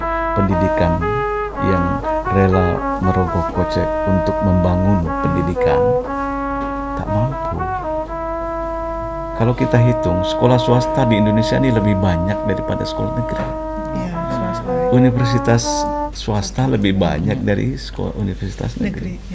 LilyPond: \new Staff \with { instrumentName = "trombone" } { \time 4/4 \tempo 4 = 119 e'4 dis'4 gis'4 cis'4 | dis'8 fis'8 gis'8 cis'8 fis'8 e'8 dis'4~ | dis'2 cis'4 b4 | cis'2 dis'8 e'8 fis'8 dis'8 |
e'2. dis'4~ | dis'1~ | dis'1 | e'4 b4 cis'4 d'4 | }